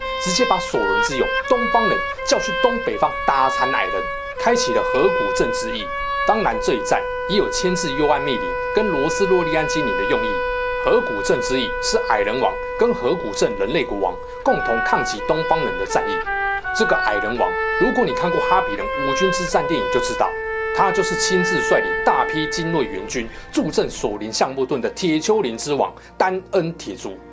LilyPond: \new Staff \with { instrumentName = "oboe" } { \time 4/4 \tempo 4 = 83 c''4 ais'8 c''8 cis''4 c''4 | cis''2 b'2 | cis''4 b'2.~ | b'1~ |
b'1 | fis'4 b'4 a'8 g'8 fis'4 | a'4 b'4 c''4 b'4 | a'1 | }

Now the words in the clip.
直接把索伦之友东方人叫去东北方打残矮人，开启了河谷镇之役。当然，这一战也有牵制幽暗密林跟罗斯洛利安精灵的用意。河谷镇之役是矮人王跟河谷镇人类国王共同抗击东方人的战役。这个矮人王，如果你看过哈比人五军之战电影，就知道他就是亲自率领大批精锐援军助阵索林橡木盾的铁丘陵之王丹恩铁足